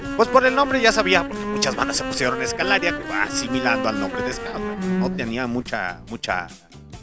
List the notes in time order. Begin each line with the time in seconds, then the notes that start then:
0.00 C#4
0.23 B3
0.41 A#3
0.64 C4
0.89 C#4
1.30 G#3
1.75 C#4
1.97 C4
2.17 A#3
2.60 C4
2.79 D4
3.03 D#4
3.26 C#4
3.46 C4
3.89 C#4
4.10 B3
4.33 A#3
4.55 G#3
4.76 F#3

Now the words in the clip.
Pues por el nombre ya sabía, porque muchas bandas se pusieron Escalaria asimilando al nombre de sea, No tenía mucha, mucha.